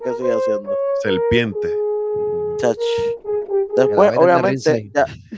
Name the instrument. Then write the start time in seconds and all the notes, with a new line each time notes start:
horn
0.00 A#4
0.20 C5
0.64 C#5
1.05 A#4
1.51 G#4
2.77 A#4
3.24 G#4
3.48 G4
3.69 G#4